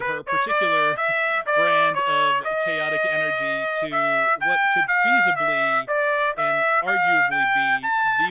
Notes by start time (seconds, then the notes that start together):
0.00 B4
0.26 C#5
0.47 D5
0.96 E5
1.46 D5
1.94 C#5
2.44 D#5
3.91 E5
4.40 G5
4.87 F5
5.36 E5
5.87 D5
6.36 E5
6.86 F5
7.30 G5
7.82 A5